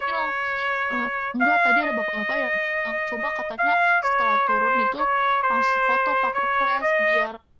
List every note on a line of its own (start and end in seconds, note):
0.00 1.37 C#5
1.39 1.82 F5
1.82 3.55 D#5
3.57 4.02 F5
4.02 4.48 C#5
4.48 4.94 C5
4.98 5.42 C#5
5.42 6.33 C5
6.33 6.79 C#5
6.81 7.27 D#5